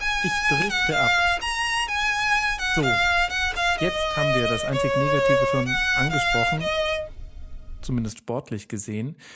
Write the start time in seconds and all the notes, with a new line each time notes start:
0.00 G#5
0.69 F#5
0.91 F5
1.41 A#5
1.88 G#5
2.58 F#5
2.82 F5
3.29 F#5
3.55 F5
3.77 D#5
4.72 C#5
5.65 F#5
6.09 F5
6.60 D#5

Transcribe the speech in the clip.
Ich drifte ab. So, jetzt haben wir das einzig Negative schon angesprochen, zumindest sportlich gesehen,